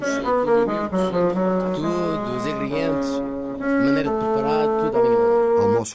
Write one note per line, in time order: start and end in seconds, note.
0.00 0.23 C#4
0.23 0.45 B3
0.46 0.66 A#3
0.66 0.88 G#3
0.91 1.11 F#3
1.11 1.34 F3
1.34 1.78 F#3
1.82 2.68 G#3
2.68 3.58 C#3
3.58 4.03 C#4
4.05 4.92 A3
4.92 5.81 A#3